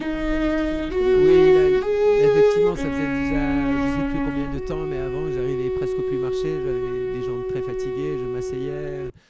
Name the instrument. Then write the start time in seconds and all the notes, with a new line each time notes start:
viola
0.00 D#4
0.91 F#4
1.82 G#4
2.76 C#4
4.55 F#4